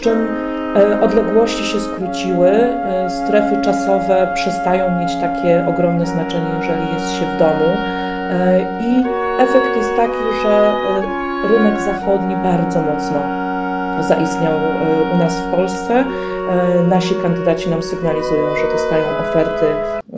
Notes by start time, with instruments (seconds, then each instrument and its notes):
0.00 bassoon C4, clarinet D#4, oboe G#4, flute D#5
1.99 clarinet C#4, bassoon C#4, flute F5
5.02 bassoon C#3
6.00 bassoon F#3, oboe A#4, flute F#5
9.02 bassoon A#3, clarinet F#4, oboe C#5
10.01 bassoon B3, oboe D#5, flute G#5
11.00 bassoon C#4, clarinet F4, oboe C#5
11.50 flute F#5
12.00 bassoon F#3, clarinet C#4, oboe A#4
16.02 clarinet F#4, flute C#5
17.99 bassoon B3, oboe B4, flute D#5
18.54 bassoon A#3
19.00 bassoon G#3, clarinet G#4, flute E5